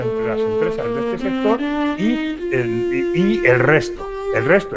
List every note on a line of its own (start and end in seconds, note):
0.00 0.79 A3
0.79 1.18 A#3
1.19 1.59 C4
1.59 1.97 D4
1.97 2.36 D#4
2.38 3.96 F4
3.98 4.76 G4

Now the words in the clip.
entre las empresas de este sector y, y el resto. El resto